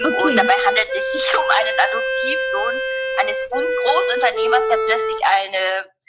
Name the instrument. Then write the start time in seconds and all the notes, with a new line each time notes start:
clarinet
0.00 B4
0.88 C5
3.49 B4
4.33 A4